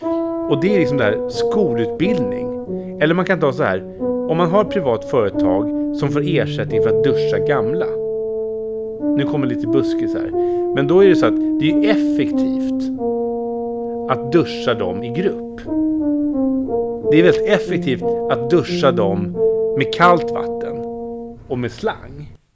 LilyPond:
\new Staff \with { instrumentName = "tuba" } { \time 4/4 \tempo 4 = 90 e'4 b4 ais4 b4 | fis2 b4 cis'4 | d'4 d4 a2~ | a4. d'4 e'4 f'8~ |
f'8 dis'4 d'4 c'4 ais8~ | ais2.~ ais8 dis'8 | d'8 c'8 ais8 a4 f8 ais4 | f4 a4 ais2 | }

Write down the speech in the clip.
Och det är liksom det här skolutbildning. Eller man kan ta så här, om man har ett privat företag som får ersättning för att duscha gamla. Nu kommer lite buskis här. Men då är det så att det är effektivt att duscha dem i grupp. Det är väldigt effektivt att duscha dem med kallt vatten och med slang.